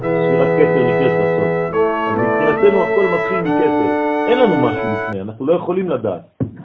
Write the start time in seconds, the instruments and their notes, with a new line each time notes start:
0.00 tuba E3, trombone B3, horn G#4, trumpet E5
1.71 tuba A3, trombone A3, horn E4, trumpet C#5
2.14 tuba B3, trumpet D5
2.57 tuba C#4, horn A4, trumpet E5
3.01 trombone E4
3.44 trombone D4, tuba D4, trumpet F#5
4.73 tuba C#4, trombone E4